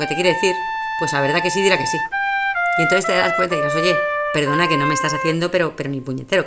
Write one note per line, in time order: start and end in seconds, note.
0.00 0.23 G5
0.24 2.10 A5
2.11 2.54 G5
2.54 3.01 F5
3.02 3.49 E5
3.49 4.42 D5
4.45 5.38 C5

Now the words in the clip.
que te quiere decir, pues a verdad que sí dirá que sí. Y entonces te das cuenta y dirás, oye, perdona que no me estás haciendo, pero, pero ni puñetero